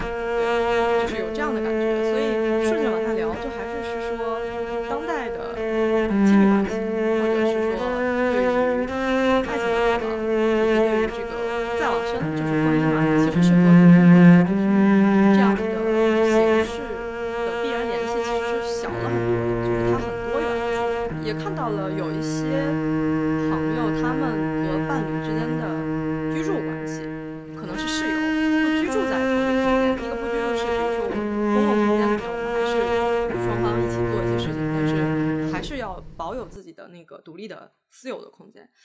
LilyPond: \new Staff \with { instrumentName = "cello" } { \time 4/4 \tempo 4 = 54 ais4 a2 ais4~ | ais4 a8 g8 a4 b4 | c'8 ais8 a4 ais4 dis4 | f4 g4 a4 ais4~ |
ais4 ais,4 ais4 dis4~ | dis1~ | dis4 dis'4 c'4 ais4 | gis4 ais4 ais,4 dis4 | }